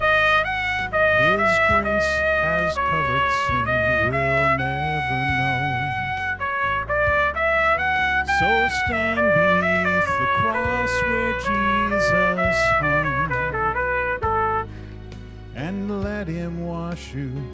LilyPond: \new Staff \with { instrumentName = "trumpet" } { \time 4/4 \tempo 4 = 131 dis''4 fis''4 dis''4 e''4 | dis''2 cis''2 | dis''4 e''4 fis''2~ | fis''2 cis''4 d''4 |
e''4 fis''4 g''4 fis''8 e''8 | d''4 e''8 d''8 cis''4 b'4~ | b'4 cis''4 d''4 e''4 | d''8 cis''8 b'8 a'8 b'4 a'4 | }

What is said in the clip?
His grace has covered sin we'll never know. So stand beneath the cross where Jesus hung and let him wash you